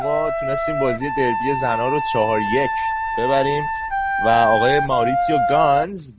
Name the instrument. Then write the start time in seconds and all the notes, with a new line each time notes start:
flute
0.00 E5
0.99 A5
3.90 G5
4.90 F5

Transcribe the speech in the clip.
ما تونستیم بازی دربی زنا رو چهار یک ببریم. و آقای ماریتیو گانز